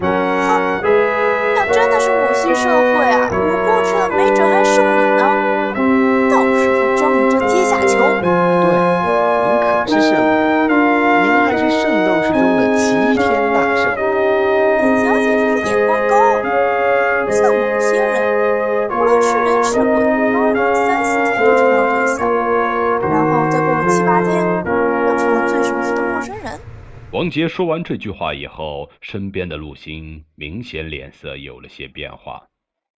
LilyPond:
<<
  \new Staff \with { instrumentName = "trumpet" } { \time 4/4 \tempo 4 = 73 fis''4 e''2 dis''4 | cis''4 b'2 e''4~ | e''4 f''4 gis''2 | g''4 f''4 fis''4 gis''4 |
f''4 dis''2. | f''4 dis''2 cis''4 | dis''4 f''2 cis''4 | c''2 ais'2 | }
  \new Staff \with { instrumentName = "horn" } { \time 4/4 ais'4 b'4 cis''4 b'4 | ais'4 b'2 g'4~ | g'4 gis'8 ais'8 c''4 d''4 | ais'2. gis'4~ |
gis'4 g'4 gis'4 c''4 | cis''4 c''2 ais'4~ | ais'8 gis'4 ais'8 c''4 ais'4~ | ais'4 a'4 f'2 | }
  \new Staff \with { instrumentName = "trombone" } { \time 4/4 cis'4 gis'4 fis'2 | e'4 d'2 c'4~ | c'2 f'2 | dis'4 f'4 dis'2 |
cis'4 dis'2 gis'4~ | gis'2. f'4 | dis'4 cis'4 c'4 f'4 | fis'4 f'8 dis'8 cis'2 | }
  \new Staff \with { instrumentName = "tuba" } { \time 4/4 fis4 gis4 ais4 b4 | fis4 g2 c'4~ | c'4 gis8 g8 f4 ais4 | dis'4 d'4 dis'4 c'4 |
cis'2 c'4 gis4 | cis'4 gis2 ais4 | c'4 cis'4 a4 ais4 | dis4 f4 ais2 | }
>>